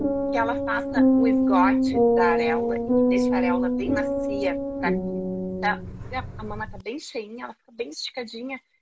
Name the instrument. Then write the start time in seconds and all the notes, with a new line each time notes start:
tuba
0.00 C#4
0.95 C4
1.94 A#3
2.87 B3
3.88 C#4
4.84 F#3